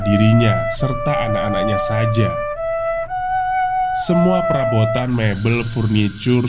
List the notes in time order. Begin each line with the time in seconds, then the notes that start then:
0.00 E5
0.79 D5
2.55 E5
3.07 F#5
4.05 E5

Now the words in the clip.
dirinya serta anak-anaknya saja. Semua perabotan mebel, furnitur,